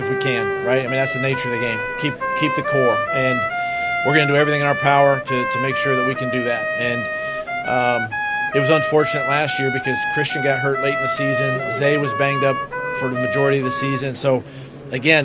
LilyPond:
\new Staff \with { instrumentName = "trumpet" } { \time 4/4 \tempo 4 = 137 g'2 e''4 b'4~ | b'4 c''4 d''4 e''4 | f''2 d''2 | c''4 d''4 dis''2~ |
dis''4 f''8 fis''4 gis''4 dis''8~ | dis''8 e''4 fis''4 gis''4 fis''8~ | fis''8 e''4 dis''4 e''8 dis''8 cis''8~ | cis''4 b'4 dis''4 cis''4 | }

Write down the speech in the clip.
if we can, right? I mean, that's the nature of the game. Keep keep the core, and we're going to do everything in our power to, to make sure that we can do that. And um, it was unfortunate last year because Christian got hurt late in the season. Zay was banged up for the majority of the season. So, again,